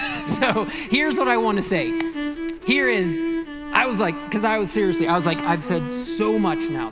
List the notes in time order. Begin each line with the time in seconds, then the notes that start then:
0.00 D4
0.87 F#4
1.73 E4
2.13 D4
2.36 E4
2.62 F#4
3.02 E4
3.45 D4
4.73 E4
5.16 D4
5.62 B3
6.06 E4